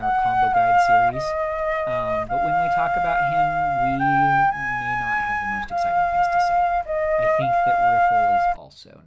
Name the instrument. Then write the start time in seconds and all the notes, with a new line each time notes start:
flute
0.00 F#5
0.54 F5
1.11 D#5
2.28 F5
3.99 G5
4.51 G#5
5.70 F5
6.85 D#5
7.41 F5